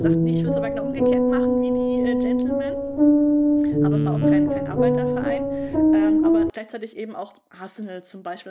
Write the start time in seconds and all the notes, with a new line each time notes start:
0.00 E3
0.46 C#4
0.98 B3
2.48 C#4
2.97 D4
3.71 D3
4.21 D4
4.46 C#4
4.76 B3
5.22 C#4
5.73 D#4
6.22 E4